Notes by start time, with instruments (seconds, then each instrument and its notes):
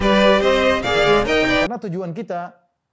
0.00 cello G3, viola G4, violin B4 D5
0.40 cello C4, violin C5 D#5
0.82 cello A#3, viola G#4, violin D5 F5
1.06 cello G#3
1.25 cello D#4, viola A#4, violin D#5 G5
1.48 viola B4, violin D5